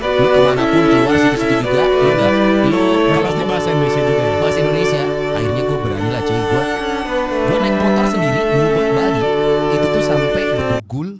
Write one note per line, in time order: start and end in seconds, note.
0.00 0.54 B3
0.00 0.58 F#4
0.00 0.54 B4
0.00 0.56 D5
0.54 1.07 C#4
0.54 1.07 E4
0.54 1.63 A4
0.54 1.09 E5
1.07 1.34 D4
1.07 1.36 F#5
1.35 1.63 C#4
1.35 1.62 E4
1.35 1.63 E5
1.63 1.90 B3
1.63 2.15 F#4
1.63 2.71 B4
1.63 2.70 D5
1.91 2.18 A3
2.15 2.71 G3
2.15 3.23 E4
2.70 3.25 A3
2.70 5.41 A4
2.70 3.25 C#5
3.26 6.50 D3
3.26 5.96 F#4
3.26 5.96 D5
5.42 5.97 F#4
5.96 8.67 D4
5.96 7.04 A4
5.96 7.58 F#5
6.50 6.77 D4
6.79 7.05 C#4
7.04 7.30 B3
7.04 8.11 B4
7.30 7.57 A3
7.58 8.12 G3
7.58 9.21 E5
8.11 9.20 A3
8.11 10.80 A4
8.67 9.21 C#4
9.21 10.29 D3
9.21 10.80 F#4
9.21 10.80 D5
10.30 10.56 D4
10.56 10.80 C4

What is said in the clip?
lu ke mana pun keluar situ-situ juga, lu nggak, lu Dan pasti bahasa Indonesia juga ya. bahasa Indonesia. Akhirnya gue berani lah coy. Gue gue naik motor sendiri ngubek Bali. Itu tuh sampai bedugul